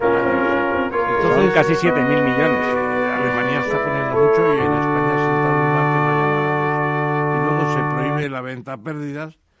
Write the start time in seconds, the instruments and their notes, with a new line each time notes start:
0.00 tuba A#3, trombone C#4, horn F4, trumpet A#4
0.23 tuba C4
0.49 tuba C#4
0.72 tuba C4
0.90 tuba A#3, trombone F4, horn A#4, trumpet C#5
1.17 tuba G#3
1.38 tuba F#3, trombone F#4
1.83 tuba B3, horn B4, trumpet D#5
2.75 trumpet D5
3.65 tuba G#3, trombone E4
4.11 tuba A3, horn A4, trumpet C#5
4.57 tuba D3, trombone F#4, trumpet D5